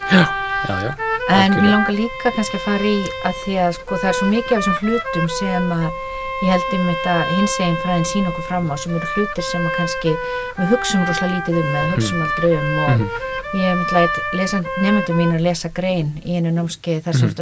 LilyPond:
\new Staff \with { instrumentName = "oboe" } { \time 4/4 \tempo 4 = 125 g'2 a'8 b'8 g'4 | c''1 | b'4 c''8 d''8 e''8 c''8 b'4 | c''1~ |
c''2~ c''8 d''4 c''8~ | c''4 b'4 g'2 | c''4 d''4 c''4 ais'8 c''8 | d''2~ d''8 c''4 b'8 | }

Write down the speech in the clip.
Já, en mér langar líka kannski að fara í að því að sko það er svo mikið af þessum hlutum sem að ég held um þetta hins eginn fræðin sín okkur fram á sem eru hlutir sem að kannski við hugsum rúslega lítið um eða hugsum mm. aldrei um og mm -hmm. ég myndi að nefndu mín að lesa grein í einu námskeið þar sem mm -hmm.